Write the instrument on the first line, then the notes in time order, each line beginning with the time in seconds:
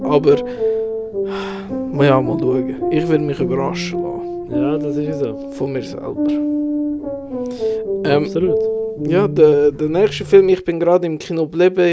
tuba
0.00 C4
0.30 B3
0.56 A3
1.12 G3
1.69 C4
1.95 D4
2.24 E4
2.50 C4
2.81 F4
3.37 F3
3.92 F4
4.51 D4
5.04 C#4
6.15 D4
7.02 C#4
7.30 B3
7.58 A3
7.85 G3
8.45 A3
8.96 D3